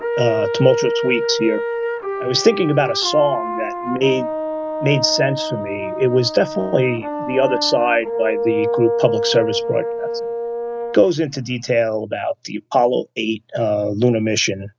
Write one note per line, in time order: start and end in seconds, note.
0.00 2.00 A#4
2.02 3.02 G4
3.02 4.00 F4
4.00 7.00 D#4
7.00 8.00 D4
8.00 11.00 A#3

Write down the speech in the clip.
uh, tumultuous weeks here. I was thinking about a song that made made sense for me. It was definitely The Other Side by the group Public Service Broadcasting. Goes into detail about the Apollo 8 uh, lunar mission.